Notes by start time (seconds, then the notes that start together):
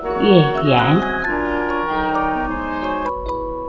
0.00 A#3 F#4 C#5 F#5
0.64 C4 D#5 G#5
1.23 D4 F4 A#4
1.86 D#4 G5
2.48 G#3 C5 G#5